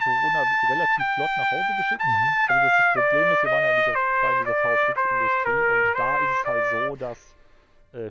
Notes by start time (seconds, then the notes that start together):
0.00 A5
0.99 G5
1.98 A5
2.48 F5
2.95 D5
3.45 D#5
3.94 C5
4.45 D5
4.96 C5
5.45 A#4
5.94 C5
6.44 D5